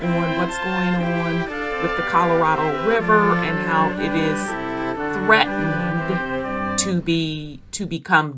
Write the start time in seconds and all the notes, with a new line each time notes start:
0.00 C4 E4 C5 G5
0.48 F4 A5
0.99 E4 G4 G5
1.45 D4 A4 D5 F5
1.71 C4
1.97 B3 G4
2.46 C4 C5 E5
2.74 B4
2.98 F3 F4 A4 D5
3.46 F#3 D4 C5
3.96 G3 G4 B4
4.46 C3 E4 A4
4.95 D3 D4 F#4
5.43 G3 G4 B4
5.71 F3
5.95 E3 C4 C5
6.19 C3
6.43 G2 D5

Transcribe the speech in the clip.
on what's going on with the Colorado River and how it is threatened to be to become